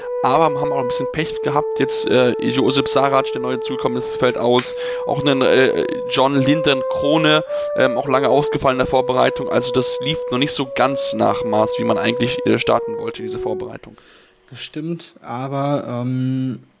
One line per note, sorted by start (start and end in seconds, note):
0.00 1.14 B4
1.18 4.61 A4
4.61 6.32 B4
6.32 7.46 C5
7.46 8.03 D5
8.03 8.60 A4
8.62 10.62 B4
10.62 11.19 C#5
11.19 12.61 B4
12.61 13.15 A#4
13.15 13.72 F#4